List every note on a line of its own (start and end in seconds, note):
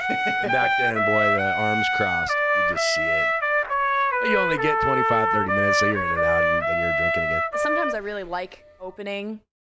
0.00 0.45 F#5
0.48 0.93 G5
0.94 1.38 E5
1.38 2.28 F#5
2.28 2.74 D5
2.75 3.41 E5
3.41 3.64 D5
3.69 4.11 C#5
4.11 4.57 B4
4.57 5.47 A4
5.47 5.93 D5
5.94 6.15 C#5
6.15 6.61 D5
6.61 7.51 E5
7.51 7.97 D5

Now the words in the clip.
and back then, boy, the arms crossed. You just see it. But you only get 25, 30 minutes, so you're in and out, and then you're drinking again. Sometimes I really like opening.